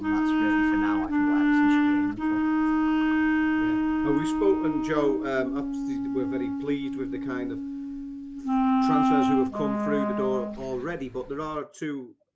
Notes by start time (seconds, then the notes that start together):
0.00 D#4
1.08 D4
2.17 D#4
5.30 C#4
8.44 C4
9.49 G#3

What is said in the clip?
And that's really for now, I think, what Everton should be aiming for. Yeah, and we've spoken, Joe. Um, we're very pleased with the kind of transfers who have come through the door already, but there are two